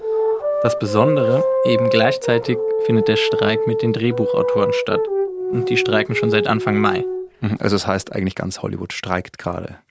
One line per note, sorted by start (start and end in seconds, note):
0.00 0.40 A4
0.40 0.81 D5
0.84 2.22 C5
2.22 2.42 A#4
2.42 4.04 A4
4.06 4.87 B4
4.87 5.06 A4
5.06 5.26 G4
5.26 6.07 F#4
6.08 6.48 G#4
6.48 7.29 F#4